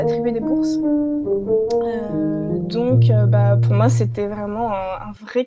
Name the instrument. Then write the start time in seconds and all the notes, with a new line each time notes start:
tuba
0.00 A#3
0.41 D#4
0.82 D4
1.25 G3
1.46 A3
1.67 A#3
2.08 D#3
2.48 F3
2.89 A#2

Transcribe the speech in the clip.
attribuaient des bourses euh, donc, euh, bah, pour moi, c'était vraiment un, vrai